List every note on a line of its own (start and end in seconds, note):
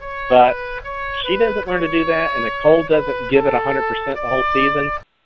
0.00 0.38 C#5
0.38 0.80 B4
0.83 1.23 C#5
1.23 1.65 B4
1.67 2.91 C#5
2.91 3.33 B4
3.33 4.15 A4
4.15 4.98 D5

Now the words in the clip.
but if she doesn't learn to do that and Nicole doesn't give it 100% the whole season,